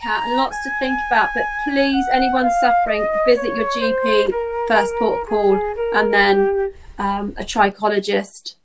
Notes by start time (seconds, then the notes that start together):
0.00 A#5
0.50 G#5
1.91 F#5
2.41 F5
2.86 D#5
3.35 C#5
3.80 C5
4.30 A#4
5.27 G#4
5.75 A#4
6.24 G4